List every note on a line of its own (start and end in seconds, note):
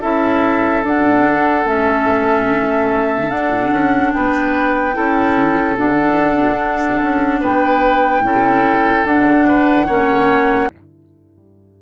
0.00 0.83 C#4
0.00 0.83 E4
0.00 4.11 A4
0.00 0.83 E5
0.83 1.65 D4
0.83 1.67 F#5
1.65 3.29 A3
1.65 3.30 C#4
1.65 3.29 E5
3.29 3.70 D4
3.29 4.93 D4
3.29 4.12 F#5
3.71 4.12 C#4
4.12 4.96 B3
4.12 4.95 B4
4.12 5.77 G5
4.93 5.78 C#4
4.93 5.75 E4
4.93 7.40 A4
5.76 8.23 D4
5.76 7.01 D4
5.76 7.42 F#5
7.02 7.40 C#4
7.40 8.22 B3
7.40 8.22 B4
7.40 9.06 G5
8.23 9.05 C#4
8.23 9.05 E4
8.23 9.47 A4
9.05 9.87 D4
9.05 9.88 D4
9.05 10.69 F#5
9.47 9.86 B4
9.86 10.69 A#3
9.86 10.69 C#4
9.86 10.68 C#5